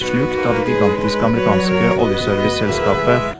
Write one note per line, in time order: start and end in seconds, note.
0.00 0.34 B3
0.00 1.33 D#4
0.00 0.64 F#4
0.00 1.31 B4
0.34 0.66 A#3
0.64 1.33 G#3
0.64 0.98 G#4
0.99 1.66 B4
1.33 1.98 F#3
1.33 2.65 F#4
1.33 1.98 C#5
1.66 1.99 A#4
1.98 2.63 B3
1.98 3.32 B4
1.98 2.65 D#5
2.63 2.96 A#3
2.63 3.32 G#4
2.63 3.34 E5
3.00 3.34 G#3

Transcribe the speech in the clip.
slukt av det gigantiske amerikanske oljeserviceselskapet